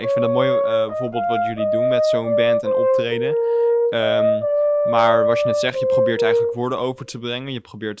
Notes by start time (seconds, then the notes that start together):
0.00 C#5
0.89 D#5
1.12 F5
1.57 D#5
2.23 D5
2.63 C5
3.08 A#4
3.99 D#5
4.40 D5
5.72 C5
6.16 A#4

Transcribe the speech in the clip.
ik vind het mooi eh, bijvoorbeeld wat jullie doen met zo'n band en optreden. Ehm, maar wat je net zegt, je probeert eigenlijk woorden over te brengen. Je probeert